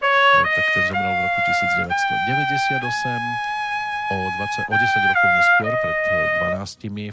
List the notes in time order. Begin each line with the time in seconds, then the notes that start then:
0.01 C#5
0.44 D#5
0.93 F5
1.89 G5
2.81 G#5
4.70 G5
5.14 F5
5.62 D#5